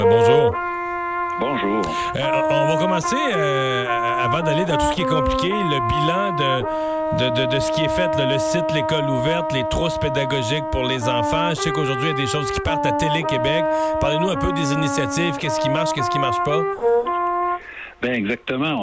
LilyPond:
\new Staff \with { instrumentName = "trombone" } { \time 4/4 \tempo 4 = 109 ais4 f'2. | dis'4. f'8 g'4 f'4 | dis'8 d'8 c'4 f'2 | dis'1~ |
dis'1 | d'4 g'2 d'4 | dis'2 cis'2 | dis'4 f'4 g'8 ais8 f'4 | }